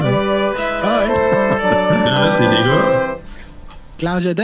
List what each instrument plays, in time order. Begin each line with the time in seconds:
0.00 bassoon G3, trombone G4, oboe B4, violin D5
0.52 bassoon G#3, trombone E4, violin E5
0.81 violin D5
1.07 bassoon A3, oboe A4, violin C5
1.33 bassoon G3
1.59 bassoon F#3, trombone D4, violin D5
2.14 bassoon G3, oboe G4, violin B4
2.41 bassoon F3
2.64 bassoon E3, trombone C4, violin C5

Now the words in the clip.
Hein? Ah ouais. Là, les dégâts. Clangeddin.